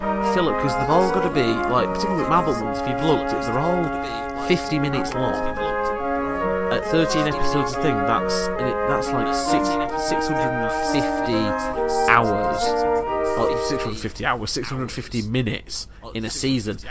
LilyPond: <<
  \new Staff \with { instrumentName = "flute" } { \time 4/4 \tempo 4 = 138 dis''4. f''8 fis''4 f''4 | dis''2 f''2~ | f''2.~ f''16 fis''8 gis''16~ | gis''4.~ gis''16 f''8 dis''4.~ dis''16~ |
dis''8. cis''4 f''4 dis''4~ dis''16~ | dis''8. f''2 g''4~ g''16~ | g''2 gis''4 g''4 | f''2 dis''2 | }
  \new Staff \with { instrumentName = "flute" } { \time 4/4 ais'4 gis'4. b'8 f'4 | ais'4 gis'2.~ | gis'1~ | gis'8. c''4 cis''2 c''16~ |
c''8. gis'4 cis''2 c''16~ | c''8. cis''4 ais'2~ ais'16~ | ais'2 c''4 g'4 | c''4 ais'2. | }
  \new Staff \with { instrumentName = "trombone" } { \time 4/4 dis'8 ais8 c'4 cis'2~ | cis'4 c'4 cis'2~ | cis'2.~ cis'8. dis'16~ | dis'8. gis'2 ais'4 gis'16~ |
gis'16 fis'8 f'4 gis'4 ais'4 gis'16~ | gis'4.~ gis'16 f'4 dis'4~ dis'16~ | dis'1~ | dis'4 d'4 g'2 | }
  \new Staff \with { instrumentName = "bassoon" } { \time 4/4 g4 gis4 ais4 gis4 | fis4 gis4 cis2~ | cis2~ cis8. cis'4 c'16~ | c'8. gis4 cis'4 fis4 gis16~ |
gis8. cis4 cis'4 fis4 gis16~ | gis8. cis'4 d'4 dis'4~ dis'16~ | dis'4 d'4 c'4 ais4 | gis4 ais4 dis2 | }
>>